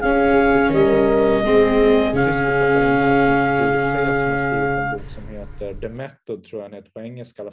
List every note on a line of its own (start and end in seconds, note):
0.00 0.72 C#4
0.00 1.44 C#4
0.00 0.72 G#4
0.00 0.71 F5
0.72 1.43 G3
0.72 1.44 A#4
0.72 2.14 D#5
1.43 2.12 G#3
1.43 2.13 C4
1.43 4.97 G#4
2.12 4.95 C#3
2.12 4.96 C#4
2.12 4.97 F5